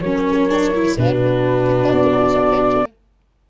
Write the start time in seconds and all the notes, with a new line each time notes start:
0.00 F#3 C#4 A#4 C#5
0.49 D4
0.74 E4
0.97 B2 D4 F#4 B4
1.91 B3 D5